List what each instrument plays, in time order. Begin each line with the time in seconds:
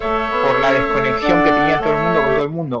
0.00 bassoon A3, clarinet A4, oboe C#5, flute E5
0.31 bassoon B3
0.61 bassoon C#4
0.88 bassoon A3
1.20 bassoon D4, oboe D5, flute F#5
1.79 bassoon A3, oboe C#5, flute E5
2.25 clarinet G4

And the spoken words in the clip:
por la desconexión que tenía todo el mundo con todo el mundo.